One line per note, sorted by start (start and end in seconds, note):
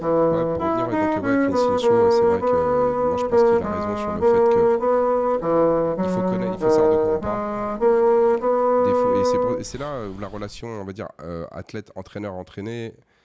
0.00 0.58 E3
0.58 0.88 E4
0.91 1.21 D#4
1.21 1.50 C#4
1.50 1.80 B3
1.81 2.39 A#3
2.39 3.29 B3
3.30 3.60 A#3
3.63 4.19 G#3
4.19 4.79 A#3
4.79 5.39 B3
5.41 5.96 E3
5.96 6.56 F#3
6.60 7.20 D#3
7.20 7.79 G#3
7.79 8.39 A#3
8.40 9.60 B3